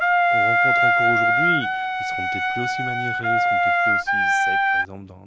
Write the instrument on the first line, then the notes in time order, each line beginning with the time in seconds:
trumpet
0.00 F5
1.60 F#5
3.23 F5
4.05 G5